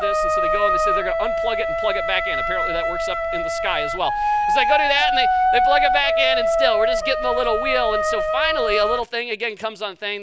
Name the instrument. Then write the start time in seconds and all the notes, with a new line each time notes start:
flute
0.00 D#5
0.99 E5
4.01 G#5
4.99 F#5
6.02 E5
7.00 D#5